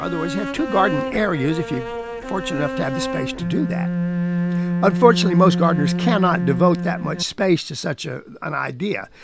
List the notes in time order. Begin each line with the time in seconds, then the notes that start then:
0.00 C#4
0.57 C4
1.15 A#3
2.23 C4
3.38 F3